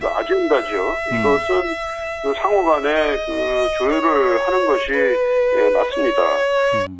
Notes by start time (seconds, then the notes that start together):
0.00 E5
2.95 D#5
3.90 C#5
4.93 B4
5.91 C#5